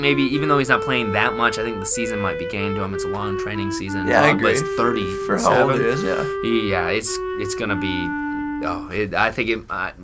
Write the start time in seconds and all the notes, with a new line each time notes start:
0.00 F4
0.30 G4
0.64 A4
1.91 B4
2.56 A4
2.90 G4
3.17 F#4
3.50 E4
3.83 D4
4.46 G4
5.44 F#4
5.73 G4
7.03 F#4
7.64 D4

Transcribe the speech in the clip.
maybe even though he's not playing that much, I think the season might be gained to him. It's a long training season. Yeah, I agree. Thirty for how old he is. Yeah. Yeah, it's it's gonna be. Oh, it, I think it, uh,